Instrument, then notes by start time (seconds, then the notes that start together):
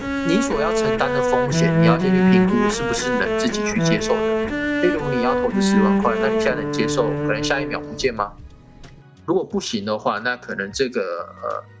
cello
0.00 C#4
0.53 A3
0.99 B3
1.52 E3
2.00 F#3
2.49 G#3
2.73 A#3
3.01 B3
3.23 A3
3.51 G#3
3.76 E3
3.98 A3
4.49 D4
4.99 B3
5.52 G3
6.02 A3
6.50 D3